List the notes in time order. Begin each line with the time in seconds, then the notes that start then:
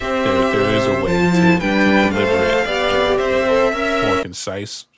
0.00 C4 G4 C5 E5
0.52 C3
1.07 F3 F4 A5
1.33 E4
1.59 G3 D4 B4 G5
2.10 A3 A4 C5 F5
2.64 B3 G4 D5
3.17 C4 C5 E5
3.48 A4
3.72 C#4 A#4 E5